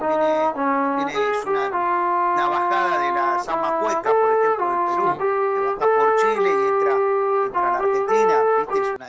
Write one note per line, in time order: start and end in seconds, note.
0.00 0.55 D#4
0.55 1.12 C#4
1.13 1.42 G#4
1.46 1.72 G4
1.72 3.45 F4
3.49 4.04 E4
4.04 4.58 A4
4.58 5.16 F4
5.19 5.77 G4
5.81 6.35 A4
6.35 7.50 G4
7.54 7.79 F4
7.79 8.07 G4
8.07 8.65 A4
8.70 8.96 G4